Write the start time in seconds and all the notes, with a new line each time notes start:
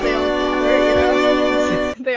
0.00 B3 D4 F#4 D5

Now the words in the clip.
they all gather, you know. they